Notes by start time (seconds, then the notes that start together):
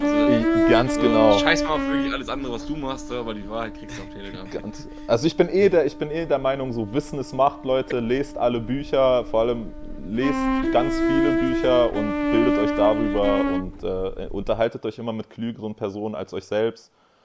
0.00 D4
0.40 E4
0.86 D4
1.73 C#4
2.14 D4
10.21 C4
10.63 E4
11.94 D4
13.21 C#4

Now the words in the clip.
Also, Ganz so, genau. scheiß mal auf wirklich alles andere, was du machst, aber die Wahrheit kriegst du auf Telegram. Ganz, also ich bin eh der, ich bin eh der Meinung, so Wissen ist Macht, Leute, lest alle Bücher, vor allem lest ganz viele Bücher und bildet euch darüber und äh, unterhaltet euch immer mit klügeren Personen als euch selbst.